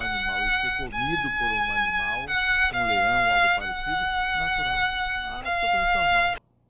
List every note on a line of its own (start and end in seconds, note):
0.00 0.86 F#5
0.91 2.27 G#5
2.27 2.72 F#5
2.73 3.60 F5
3.60 5.42 F#5
5.44 6.35 F5